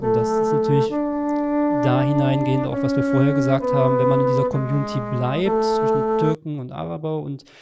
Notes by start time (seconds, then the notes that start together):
0.00 A3
0.88 D4
2.69 C#4
3.59 B3
4.51 G#3
5.44 A3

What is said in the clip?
Und das ist natürlich da hineingehend auch, was wir vorher gesagt haben, wenn man in dieser Community bleibt, zwischen Türken und Araber und